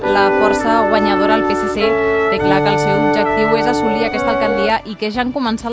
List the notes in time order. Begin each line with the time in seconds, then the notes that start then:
0.00 B3 D4 G4 B4
0.31 C4
0.59 D4 F#4 A4
1.78 A3 C#4 A4 E5
2.36 D3 D4 F#5
2.94 D4
3.25 E5
3.57 F#5
3.84 C#4
4.11 B3 C#4 C#5
4.44 A#3